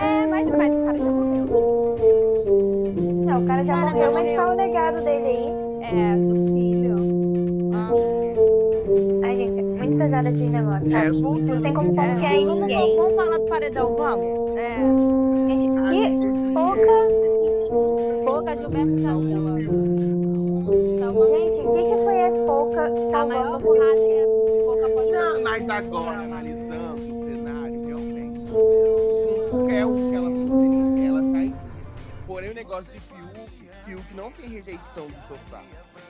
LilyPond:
\new Staff \with { instrumentName = "tuba" } { \time 4/4 \tempo 4 = 61 dis'8 d'8 c'8 ais8 a8 g8 f4 | ais2 f2 | ais8 a8 g4 d4 dis4 | f8 g8 a4 ais4 c'4~ |
c'4 a4 ais4 dis4 | f4 g8 a8 ais2 | a2 ais2~ | ais4 a4 b4 c'4 | }